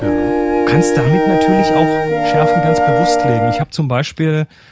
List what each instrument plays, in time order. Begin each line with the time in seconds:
0.00 tuba D4, horn F4, viola A#4, flute G#5
1.04 tuba D#4, horn D#4, flute G5
1.56 tuba D#3
2.07 tuba A#3, horn D4, flute F5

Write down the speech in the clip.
Ja. Du kannst damit natürlich auch Schärfen ganz bewusst legen. Ich habe zum Beispiel,